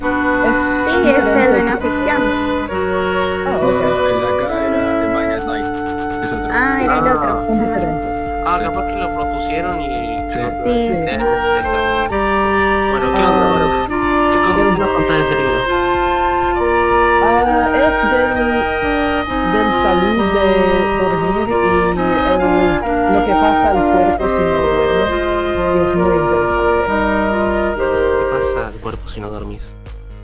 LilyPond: <<
  \new Staff \with { instrumentName = "flute" } { \time 4/4 \tempo 4 = 67 b'4 fis''4 b'4 cis''4 | d''4 e''4 fis''2 | f''1~ | f''8 g''4 ais''4 a''4 ais''8~ |
ais''4. a''4 ais''4 g''8~ | g''4. gis''4 ais''4.~ | ais''8 gis''4 f''8 g''8 f''8 dis''4~ | dis''4 d''4 dis''4 c''4 | }
  \new Staff \with { instrumentName = "oboe" } { \time 4/4 fis'2 b'4 ais'4 | b'4 a'2.~ | a'1~ | a'8 ais'8 c''8 d''4 dis''4 d''8~ |
d''8 c''2 d''4 ais'8~ | ais'8 dis''2.~ dis''8 | d''8 dis''8 f''8 ais'4. c''4~ | c''4 ais'2. | }
  \new Staff \with { instrumentName = "clarinet" } { \time 4/4 d'4 cis'4 d'4 fis'4~ | fis'4 e'4 d'2~ | d'1~ | d'4. g'2 f'8~ |
f'8 g'4 f'2 dis'8~ | dis'8 ais'4 dis'8 f'8 g'4. | f'8 dis'8 f'8 d'8 dis'8 f'8 g'4 | f'2 dis'8 f'8 g'4 | }
  \new Staff \with { instrumentName = "bassoon" } { \time 4/4 b4 ais4 gis4 fis4 | b4 cis'4 d'2~ | d'1~ | d'8 ais8 a8 g4 c'4 d'8~ |
d'8 dis'4 f'4 ais4 dis'8~ | dis'4 d'8 c'4 g4 gis8 | ais8 c'8 d'8 ais8 dis'8 d'8 c'8 ais8 | gis8 f8 ais4 g4 dis4 | }
>>